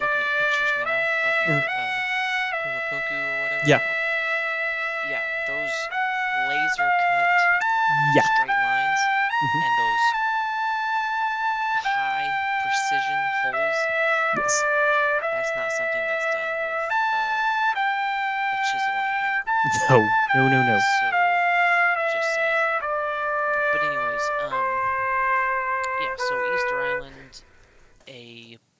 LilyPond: \new Staff \with { instrumentName = "trumpet" } { \time 4/4 \tempo 4 = 71 d''4 e''4 fis''4 e''4~ | e''2. fis''4 | f''4 a''4 g''4 ais''4 | a''2 g''2 |
e''4 d''4 e''2 | a''4 g''2 a''4 | g''4 f''4 e''4 d''4~ | d''4 c''2 b'4 | }